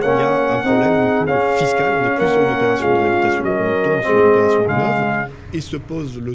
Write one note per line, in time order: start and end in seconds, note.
0.00 0.63 A#3
0.00 0.65 C#4
0.00 0.62 C#5
0.00 1.25 F#5
0.63 1.25 C4
0.63 1.26 D#4
0.63 2.18 G#4
1.26 2.18 C#4
1.26 4.02 C#4
1.26 2.19 F5
2.18 2.79 A#3
2.18 2.79 A#4
2.18 2.80 F#5
2.79 3.42 G#3
2.79 3.41 F4
2.79 3.42 F5
3.42 4.04 F#3
3.42 4.03 A#4
3.42 4.68 D#5
4.02 4.67 G#3
4.02 4.64 C4
4.02 5.27 G#4
4.65 5.29 C#3
4.65 5.27 G#3
4.65 5.30 F5